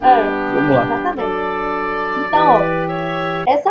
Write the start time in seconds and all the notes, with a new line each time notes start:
0.00 G3 B3 D4 G4
1.14 F#3 D4 A4 D5
2.30 E3 G4 B4
2.87 C#5 E5